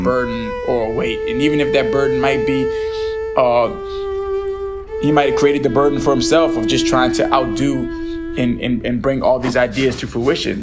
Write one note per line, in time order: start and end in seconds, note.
0.00 0.79 B4
0.79 3.62 A4
3.63 4.84 G4
4.87 5.66 A4
5.66 8.90 E4